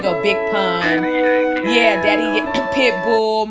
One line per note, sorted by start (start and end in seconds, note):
0.00 0.80 C#4
0.00 0.82 E4
0.00 0.82 A4
0.00 0.82 E5
0.81 1.62 B3
0.81 1.61 D#4
0.81 2.42 B4
0.81 1.63 F#5
1.61 2.01 E4
1.61 3.19 E4
1.61 2.45 G#5
2.01 2.41 D#4
2.43 3.19 C#4
2.43 3.19 C#5
2.43 3.19 A5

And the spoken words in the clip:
go, Big Pun. Daddy Yankee. Yeah, Daddy Pitbull,